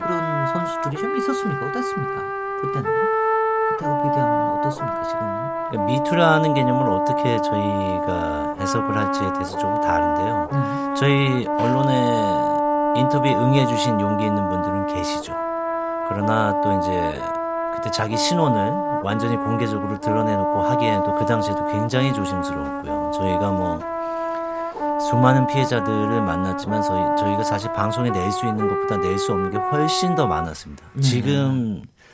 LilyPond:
\new Staff \with { instrumentName = "trombone" } { \time 4/4 \tempo 4 = 63 e'4 g'2 a'4 | d'4 e'4 d'2~ | d'4 cis'4 d'4 cis'4 | d'1 |
e'4 d'4 e'4 d'4 | cis'4 d'2 cis'4 | d'4 e'4 d'4 cis'4 | d'4 e'8 fis'8 g'4 fis'4 | }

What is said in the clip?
그런 선수들이 좀 있었습니까? 어땠습니까? 그때는 그때하고 비교하면 어떻습니까? 지금은? 그러니까 미투라는 개념을 어떻게 저희가 해석을 할지에 대해서 조금 다른데요. 네. 저희 언론에 인터뷰에 응해주신 용기 있는 분들은 계시죠. 그러나 또 이제 그때 자기 신원을 완전히 공개적으로 드러내놓고 하기에도 그 당시에도 굉장히 조심스러웠고요. 저희가 뭐 수많은 피해자들을 만났지만 저희 저희가 사실 방송에 낼수 있는 것보다 낼수 없는 게 훨씬 더 많았습니다. 네. 지금